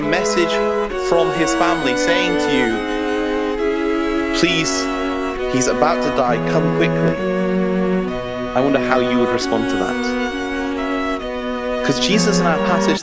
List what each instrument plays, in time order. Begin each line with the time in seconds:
0.00 cello G#3, viola G#4, violin B4 E5
0.89 cello A#3, viola F#4, violin C#5 F#5
1.34 viola E4
1.79 cello B3, viola D4, violin B4
2.25 violin A4
2.67 cello C4, viola D#4, violin G#4
3.57 cello C#4, viola E4, violin E5
4.45 cello A#3, viola C#4, violin F#4
5.36 cello B3, viola B3, violin D#5
6.27 cello E3, violin G#4 C#5
7.17 cello F#3, viola A#3, violin F#4
8.02 cello B2, viola B3, violin D#5
8.95 cello B3
9.40 cello A#3, viola C#4, violin F#5
9.85 viola B3
10.30 viola C#4
10.77 violin E5
11.19 viola B3, cello B3, violin D#5
12.09 cello F3, violin G#4 C#5
12.52 cello G3, viola A#3, violin A#4